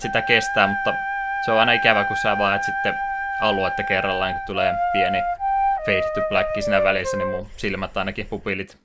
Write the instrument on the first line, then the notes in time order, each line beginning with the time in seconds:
flute
0.00 G5
4.52 F5
5.37 G5
5.77 D#5
6.59 D5
7.03 C5